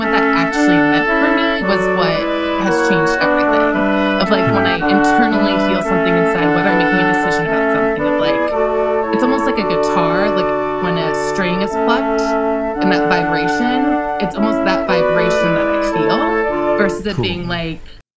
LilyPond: <<
  \new Staff \with { instrumentName = "flute" } { \time 4/4 \tempo 4 = 113 e''4 fis''4 e''4 d''4~ | d''4 cis''4 d''4 e''4~ | e''4 fis''4 e''2 | fis''2 e''4 d''4~ |
d''4 cis''4 d''2~ | d''2 e''2 | fis''2. e''4 | d''2 cis''4 d''4 | }
  \new Staff \with { instrumentName = "oboe" } { \time 4/4 a'1 | b'4 fis'2 b'4 | a'8 g'8 fis'4 b'4 a'4~ | a'2.~ a'8 gis'8 |
a'1~ | a'1~ | a'1 | b'2 a'2 | }
  \new Staff \with { instrumentName = "clarinet" } { \time 4/4 cis'4 d'4 e'4 fis'4 | e'2 d'2 | cis'4 d'2 cis'4 | d'2 cis'4 d'8 e'8 |
fis'4 e'4 fis'2~ | fis'2 cis'2 | d'2. e'4 | fis'4 e'2 f'4 | }
  \new Staff \with { instrumentName = "bassoon" } { \time 4/4 a4 d'4 cis'4 fis4 | gis4 ais4 b8 a8 g4 | a4 d4 g4 a4 | d8 e8 fis8 d8 a4 b4 |
a2 d2~ | d2 a2 | d2 d'4 cis'4 | b8 a8 gis4 a4 d4 | }
>>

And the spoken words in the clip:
what that actually meant for me was what has changed everything. Of like when Hmm. I internally feel something inside, whether I'm making a decision about something, of like, it's almost like a guitar, like when a string is plucked and that vibration, it's almost that vibration that I feel versus it Cool. being like,